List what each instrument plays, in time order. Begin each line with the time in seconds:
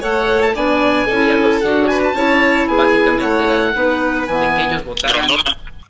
0.00 bassoon A3, clarinet A4, violin C#5, oboe F#5
0.41 oboe A5
0.54 bassoon B3, clarinet D4, violin D5, oboe G#5
1.05 bassoon C#4, clarinet E4, violin A4
1.60 bassoon D4, clarinet F#4, oboe F#5
1.87 violin B4, oboe G#5
2.03 oboe A5
2.13 bassoon C#4, clarinet E4, violin C#5
2.67 bassoon B3, violin G#4, oboe G#5
3.18 bassoon A3, violin C#5, oboe F#5
3.73 bassoon B3, clarinet D#4, violin B4
4.27 bassoon E3, clarinet B3, oboe G#5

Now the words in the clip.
eh, movía los hilos y cómo básicamente era de, de que ellos votaran. Grondona.